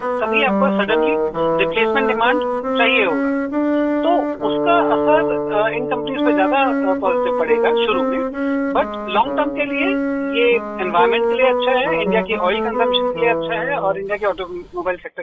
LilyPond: \new Staff \with { instrumentName = "bassoon" } { \time 4/4 \tempo 4 = 137 b8 a8 g4 dis4 e4 | a4 b4 c'4 cis'4 | d'2 d2~ | d2 d'4 cis'4 |
b4 ais4 c'4 cis'4 | gis4 cis4 cis'2 | gis4 ais4 b4 e8 fis8 | gis8 a8 b4 e2 | }